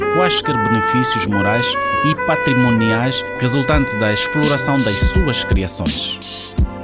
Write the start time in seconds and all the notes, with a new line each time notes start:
0.00 G#4
0.43 A4
1.31 B4
1.72 C#5
2.17 B4
2.77 A#4
3.01 B4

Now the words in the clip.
quaisquer benefícios morais e patrimoniais resultantes da exploração das suas criações.